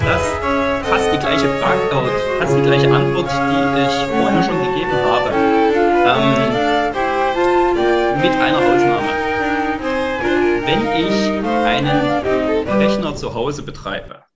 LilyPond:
<<
  \new Staff \with { instrumentName = "flute" } { \time 4/4 \tempo 4 = 147 e''2 fis''4 e''8 dis''8~ | dis''2 cis''2 | f''2 fis''4 a''4~ | a''4 g''4 f''4 e''4 |
f''4 g''4 a''4 g''4~ | g''4 f''4 g''2 | gis''2 g''8 f''8 dis''4 | f''4 g''8 f''8 dis''4 d''4 | }
  \new Staff \with { instrumentName = "violin" } { \time 4/4 b'4 cis''4 dis''4 cis''4~ | cis''4 c''4 gis'2 | cis''1 | d''4 a'4. b'8 cis''4 |
d''4 c''2 d''4 | c''4. ais'2~ ais'8 | c''4 ais'16 c''16 ais'2~ ais'8 | c''4 d''4 g'8 a'8 b'4 | }
  \new Staff \with { instrumentName = "viola" } { \time 4/4 gis'2 a'4 gis'4 | a'4 gis'8 fis'8 f'2 | gis'2 cis'4 fis'4~ | fis'4 e'4 f'4 a'4~ |
a'4 g'4 f'2 | dis'4 f'4 dis'2~ | dis'4 f'4 dis'2~ | dis'4 d'4 dis'4 g'4 | }
  \new Staff \with { instrumentName = "double bass" } { \time 4/4 e'8 dis'8 cis'4 c'4 cis'4 | fis4 gis4 cis2 | cis'2 a8 gis8 fis4 | b4 cis'4 d'4 a4 |
d'4 e'4 f'4 ais4 | c'4 d'4 dis'4 d'4 | c'4 d'4 dis'4 g4 | a4 b4 c'4 g4 | }
>>